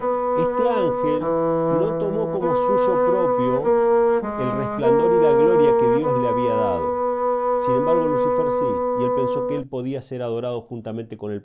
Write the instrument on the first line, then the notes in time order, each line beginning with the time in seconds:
bassoon
0.00 B3
1.19 E3
2.39 B3
3.63 A#3
4.21 G#3
4.81 A#3
6.01 B3